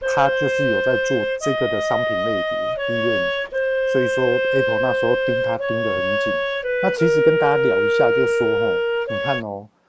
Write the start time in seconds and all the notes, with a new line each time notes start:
0.01 C5
1.40 D#5
2.77 C#5
3.51 C5
5.59 C#5
6.63 B4
6.98 A#4
9.07 C#5